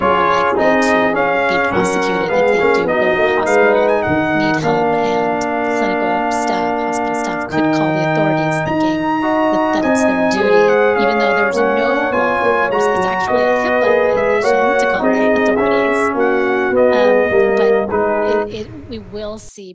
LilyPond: <<
  \new Staff \with { instrumentName = "trumpet" } { \time 4/4 \tempo 4 = 104 cis''4 dis''4 f''4 fis''4 | f''4 dis''4 f''8 fis''16 gis''16 fis''4 | f''1~ | f''4 g''2 ais''4~ |
ais''4 gis''4. fis''8 f''4 | fis''4 gis''4 ais''4 dis''4~ | dis''8 e''8 fis''4 dis''4 e''4 | fis''4 dis''2 b'4 | }
  \new Staff \with { instrumentName = "horn" } { \time 4/4 gis'2. ais'4 | gis'4 fis'4 b'4 ais'4~ | ais'1~ | ais'1 |
dis''2 c''4 cis''4~ | cis''2. b'4~ | b'4 cis''4 gis'2 | fis'4. gis'8 ais'4 gis'4 | }
  \new Staff \with { instrumentName = "trombone" } { \time 4/4 f'4 dis'4 cis'2 | b8 cis'8 dis'2. | d'1~ | d'4 dis'2. |
fis'4 dis'4 gis'2 | cis'4 f'4 fis'2 | gis'4 fis'4 dis'4 cis'4~ | cis'4 b4 ais4 dis'4 | }
  \new Staff \with { instrumentName = "tuba" } { \time 4/4 cis'4 c'4 cis'4 fis4 | gis8 ais8 b8 ais8 gis4 dis4 | ais1~ | ais4 dis2 dis'4~ |
dis'4 c'4 gis4 cis'4 | ais4 b8 ais8 gis8 fis8 b4 | ais8 gis8 ais4 c'4 cis'4 | ais4 b4 g4 gis4 | }
>>